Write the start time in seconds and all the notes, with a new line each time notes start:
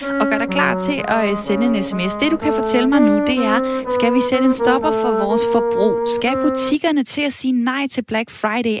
0.00 C#4
0.48 F#3
0.96 G#3
1.44 C#3
1.90 G#3
2.40 A3
2.90 D4
3.35 C4
3.84 B3
4.31 C4
4.58 A#3
4.80 A3
5.27 A#3
6.25 C4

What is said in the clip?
og gør dig klar til at øh, sende en sms. Det du kan fortælle mig nu, det er, skal vi sætte en stopper for vores forbrug? Skal butikkerne til at sige nej til Black Friday?